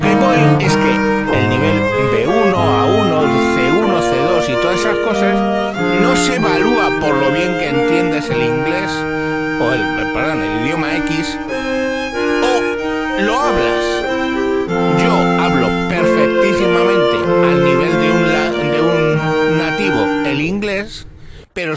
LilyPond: <<
  \new Staff \with { instrumentName = "violin" } { \time 4/4 \tempo 4 = 94 dis'4 ais'4 c''4. cis''8 | dis''4 f''4 d''2 | dis''4 f''4 g''4 f''4~ | f''4 g''2.~ |
g''2 gis''2 | g''2. f''4~ | f''4 c''4 d''4 c''4 | f''4 d''4 g''2 | }
  \new Staff \with { instrumentName = "clarinet" } { \time 4/4 ais4 dis'2 gis'8 g'8 | gis'4 f'2 ais'4~ | ais'4 gis'4 g'4 c''4 | ais'1~ |
ais'2 c''4 ais'4~ | ais'8 c''8 d''4 c''8 g'8 a'4~ | a'4 c''4 ais'4 a'4 | c''4 ais'2. | }
  \new Staff \with { instrumentName = "clarinet" } { \time 4/4 g8 f8 g4 gis8 g8 gis8 ais8 | c'2 ais4 f'4 | ais4 d'4 dis'2 | d'4 dis'2.~ |
dis'2. f'4 | dis'4 f'4 e'4 c'4~ | c'4 f'2.~ | f'2 dis'4 d'4 | }
  \new Staff \with { instrumentName = "double bass" } { \time 4/4 dis8 d8 dis4 gis,4 gis4 | gis,4 a4 ais4. gis8 | g4 f4 dis4 gis4 | ais4 dis2. |
dis'4 d'4 c'4 d'4 | dis'4 ais4 c'4 f4~ | f4 a4 ais4 f4 | a4 ais4 dis2 | }
>>